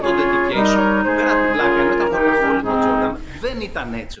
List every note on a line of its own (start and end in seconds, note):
0.00 0.52 C#3
0.00 0.53 F4
0.00 0.51 G#4
0.00 0.53 C#5
0.51 1.06 G3
0.51 1.58 D#4
0.51 1.03 A#4
0.51 0.77 D#5
0.77 1.03 C#5
1.03 1.58 G#3
1.03 2.10 G#4
1.03 1.55 C5
1.56 2.10 C#3
1.56 2.10 F4
1.56 2.61 A#4
2.10 2.62 D#3
2.10 2.37 D#4
2.10 2.63 G4
2.38 2.63 C#4
2.62 3.14 G#2
2.62 3.15 C4
2.62 3.15 D#4
2.62 3.14 G#4